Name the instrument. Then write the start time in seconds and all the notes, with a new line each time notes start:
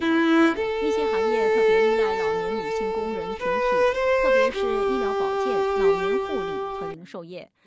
violin
0.00 E4
0.56 A4
3.39 B4
3.94 C5
4.53 G4